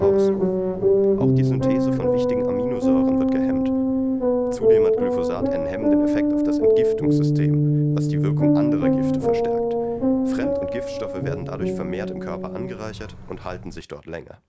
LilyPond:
\new Staff \with { instrumentName = "tuba" } { \time 4/4 \tempo 4 = 150 g4 fis4 g4 c4 | c'4 b2 c'4~ | c'2~ c'8 b4 a8~ | a8 b4 cis'4 d'4.~ |
d'8 a4 d2~ d8~ | d4 d'4 c'4 ais4~ | ais4 c'4 cis'2 | cis4 fis2. | }